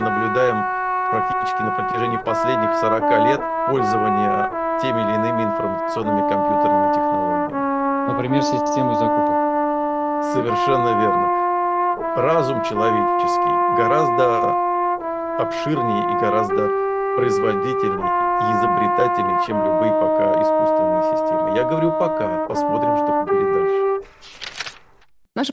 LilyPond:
\new Staff \with { instrumentName = "trombone" } { \time 4/4 \tempo 4 = 80 fis'2. e'4 | d'8 e'8 fis'4 e'2 | d'2 cis'4 d'4~ | d'2 f'2 |
e'4 f'2. | e'4 f'4 g'2 | f'2 dis'2~ | dis'2 d'4 g'4 | }